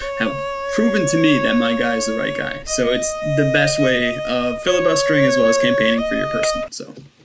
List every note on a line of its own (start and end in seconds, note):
0.00 2.63 C#5
2.66 4.65 D#5
4.65 5.98 C#5
5.98 6.65 D#5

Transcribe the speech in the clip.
have proven to me that my guy is the right guy. So it's the best way of filibustering as well as campaigning for your person. So